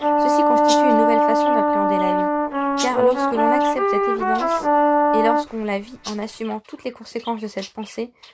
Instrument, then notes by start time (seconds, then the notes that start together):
trombone
0.00 D4
2.50 C#4
2.94 B3
3.13 C#4
3.35 D4
3.76 G4
4.19 F#4
4.40 E4
4.62 D4